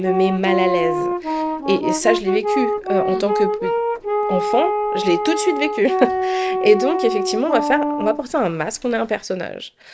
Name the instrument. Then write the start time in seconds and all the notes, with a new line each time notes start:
saxophone
0.00 F#4
0.40 F4
1.20 D#4
1.60 C#4
1.80 D#4
2.00 F4
2.21 F#4
2.39 G#4
2.81 F#4
3.23 G#4
3.58 A#4
4.03 G#4
5.82 F#4
7.43 D4